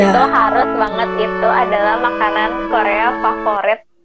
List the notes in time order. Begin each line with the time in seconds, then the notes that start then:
0.00 A2 C#4 E4 A4
0.87 F#3 F#4 A4 D5
1.76 G#3 E4 B4
2.68 A3 A4 C#5